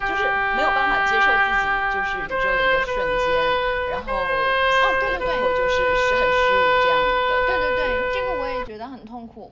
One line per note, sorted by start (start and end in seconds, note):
0.00 2.29 G4
2.29 2.87 C5
2.87 4.02 B4
4.06 5.19 C5
5.19 8.65 B4